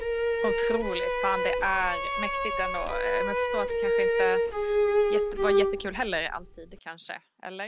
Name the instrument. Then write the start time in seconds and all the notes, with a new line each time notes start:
viola
0.00 A#4
0.81 B4
1.64 C#5
2.88 B4
3.68 A#4
4.51 G#4
5.36 G4